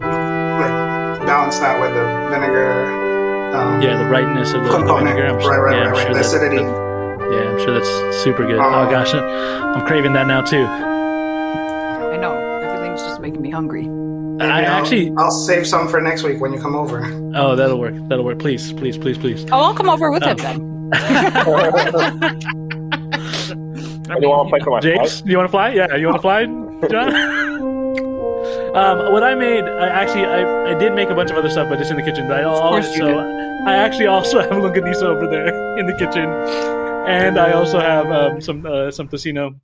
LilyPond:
<<
  \new Staff \with { instrumentName = "trumpet" } { \time 4/4 \tempo 4 = 50 b'4 d''4 b'4 a'4 | g'2 d''4 dis''4 | f''8. gis''16 g''4 f''4 g''4~ | g''1~ |
g''1~ | g''1 | f''2 g''2~ | g''4 f''2 g''4 | }
  \new Staff \with { instrumentName = "horn" } { \time 4/4 g'4 a'4. g'4 fis'8 | d'2 b'4 c''4 | ais'1~ | ais'1~ |
ais'1~ | ais'2. c''4~ | c''4 ais'2. | c''2 ais'2 | }
  \new Staff \with { instrumentName = "trombone" } { \time 4/4 e'4 d'2~ d'8. c'16 | b2 g'2 | f'4 dis'4. d'8 dis'4~ | dis'1~ |
dis'1~ | dis'1~ | dis'4 d'4 dis'2~ | dis'2 d'4 ais4 | }
  \new Staff \with { instrumentName = "tuba" } { \time 4/4 e4 fis4 g4 d4 | g,2 g4 c'4 | d'4 dis'4 ais4 dis4~ | dis1~ |
dis1~ | dis2 dis'8 d'8 c'8 ais8 | gis4 ais4 dis4 dis'8 d'8 | c'8 ais8 gis4 ais4 dis4 | }
>>